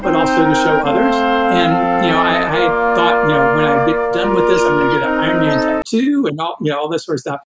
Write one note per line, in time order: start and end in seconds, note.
0.00 0.82 C4
0.00 0.83 D#4
0.00 0.43 C5
0.00 0.85 G5
0.43 0.84 A#4
0.82 1.65 A3
0.82 2.49 C4
0.82 1.67 C5
0.82 2.11 F5
1.68 2.51 F3
1.68 2.52 A4
2.11 2.47 D#5
2.47 5.00 A#3
2.47 4.19 A#3
2.47 4.19 F4
2.47 4.97 D5
4.19 5.01 F4
4.19 5.44 A#4
5.00 5.82 C4
5.00 5.82 D#4
5.00 5.82 D#5
5.44 5.82 A4